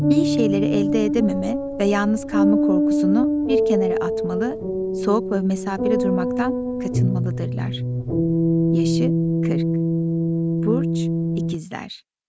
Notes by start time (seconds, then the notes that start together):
0.00 D4
1.17 C#4
2.31 D4
3.45 A3
4.61 F#3
5.77 B3
6.93 B2
8.09 E3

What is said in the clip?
İyi şeyleri elde edememe ve yalnız kalma korkusunu bir kenara atmalı, soğuk ve mesafeli durmaktan kaçınmalıdırlar. Yaşı 40. Burç ikizler.